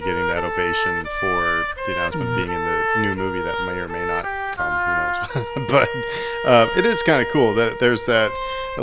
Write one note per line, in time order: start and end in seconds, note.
0.00 0.35 A#4
0.35 1.04 A4
1.04 1.75 D5
1.76 2.11 C5
2.11 2.46 A#4
2.47 3.16 A4
3.16 3.87 A#4
3.88 4.23 A4
4.23 4.56 G4
4.56 5.27 F4
5.29 8.10 A#4
8.10 8.81 C5